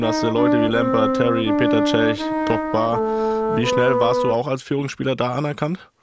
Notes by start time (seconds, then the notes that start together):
0.00 D#4
0.35 D4
0.72 C4
1.44 D4
2.17 D#4
2.91 A3
3.62 B3